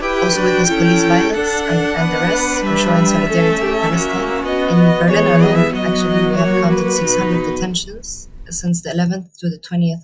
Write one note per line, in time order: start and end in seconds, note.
0.00 0.33 E4
0.00 0.33 G4
0.00 0.66 B4
0.00 1.32 G5
0.34 0.67 D4
0.34 0.67 F#4
0.67 1.33 C#4
0.67 1.32 E4
0.67 1.97 A4
1.33 1.97 D4
1.33 3.28 D4
1.33 2.64 F#5
1.97 2.61 B3
1.97 3.28 B4
2.61 3.26 G3
2.61 4.44 E5
3.27 3.92 A3
3.27 4.75 C#4
3.27 3.61 A4
3.61 3.75 G4
3.75 3.92 A4
3.93 4.43 A#3
3.93 5.07 F#4
4.43 5.07 B3
4.43 5.08 D#5
4.76 6.36 B3
5.07 5.72 E3
5.07 5.72 G#4
5.07 5.40 C#5
5.40 5.55 D#5
5.55 5.72 E5
5.72 7.01 F#3
5.72 7.68 F#4
5.72 6.35 D#5
6.35 7.01 A#3
6.35 6.68 C#5
6.70 7.68 B4
7.01 7.66 B2
7.01 7.68 D#4